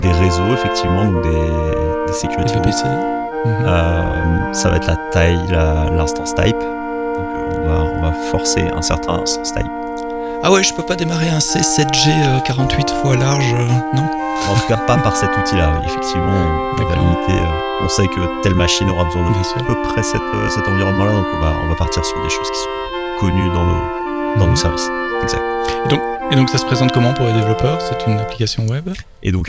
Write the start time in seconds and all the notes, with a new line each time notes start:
0.00 A3 F4 C5 F5
1.10 A#3 A#4 D5
1.63 D#4
2.19 A#2 D4 F5
3.27 D#3 D#4 G5
3.82 F3
4.39 G3
4.92 D#3
5.44 A#3 D4 F5
11.44 D#4 G5
12.54 D4 F4 F5
13.12 G#5
13.64 D#4 G5
14.17 C5
14.70 B3 D4 D5
15.82 C4 G4 C5
16.92 D4 F4
17.47 E4 G4
18.02 C4 E4
18.52 F4 A5
19.12 E4
19.63 D4 D5
20.18 C4
20.71 D4 A#5
21.79 E4 G4 C5
22.89 F4 A5
23.46 E4
24.04 D4 D5
24.54 C4
25.08 A#3 G5
26.18 C4 E4 C5
26.72 F5
27.28 F3 A4